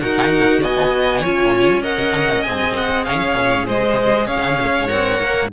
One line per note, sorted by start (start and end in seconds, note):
0.00 0.62 D#4
0.00 1.22 F#4
0.00 0.61 A#4
0.00 0.62 F#5
0.61 1.23 B3
0.61 1.21 D#5
0.61 1.83 G#5
1.21 2.46 C#4
1.21 1.83 F4
1.21 1.82 C#5
1.82 2.44 A#4
1.82 3.04 D#5
1.82 2.43 F#5
2.43 3.07 C4
2.43 4.87 G#4
2.43 2.73 G#5
2.76 3.04 F#5
3.04 3.67 C#4
3.04 3.66 C#5
3.04 3.65 F5
3.67 4.26 G#3
3.67 4.26 C5
3.67 4.27 D#5
4.26 4.87 C#4
4.26 5.49 C#5
4.26 4.87 F5
4.87 5.19 C4
4.87 5.48 A#4
4.87 5.49 F#5
5.19 5.49 A#3